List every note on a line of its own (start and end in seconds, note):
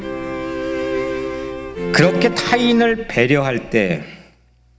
0.00 1.75 C3
0.00 1.74 E4
0.00 1.76 G4
0.00 1.73 C5
1.73 2.33 F3
1.73 2.32 C4
1.73 2.95 F4
1.73 2.32 A4
2.33 2.94 D3
2.33 2.94 A#3
2.33 2.91 A#4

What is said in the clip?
그렇게 타인을 배려할 때